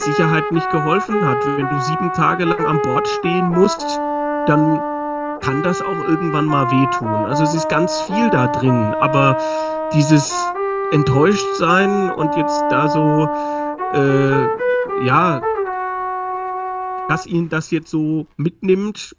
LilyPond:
\new Staff \with { instrumentName = "trombone" } { \time 4/4 \tempo 4 = 111 gis'4 fis'4 gis'4 fis'4~ | fis'8 gis'16 a'16 gis'4 fis'8 e'8 d'4~ | d'2 g'2 | f'4 dis'8 d'8 dis'4 d'4 |
dis'2. f'8 g'8~ | g'4. fis'4 d'4.~ | d'4. fis'8 g'8 a'8 b'8 g'8 | e'8 a'16 g'16 fis'2. | }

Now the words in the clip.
Sicherheit nicht geholfen hat. Wenn du sieben Tage lang am Bord stehen musst, dann kann das auch irgendwann mal wehtun. Also es ist ganz viel da drin, aber dieses enttäuscht sein und jetzt da so, äh, ja, dass ihn das jetzt so mitnimmt,